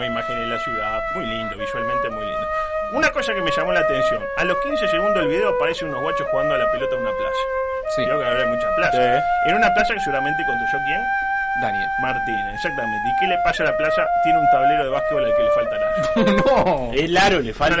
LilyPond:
\new Staff \with { instrumentName = "flute" } { \time 4/4 \tempo 4 = 115 e''2. cis''4 | dis''2 cis''4 dis''4 | cis''4 dis''4 b'4 cis''4 | dis''4 c''2 dis''4~ |
dis''4 f''2 g''4~ | g''1 | gis''4 g''8 f''8 dis''4 f''4~ | f''8 dis''8 d''4 dis''4 c''4 | }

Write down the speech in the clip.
De la ciudad. Muy lindo, visualmente muy lindo. Una cosa que me llamó la atención. A los 15 segundos del video aparecen unos guachos jugando a la pelota en una playa. Sí, Creo que habrá muchas playas. Sí. En una playa que seguramente construyó quién? Daniel. Martínez, exactamente. ¿Y qué le pasa a la playa? Tiene un tablero de básquetbol al que le falta el aro. no. El aro le No le falta.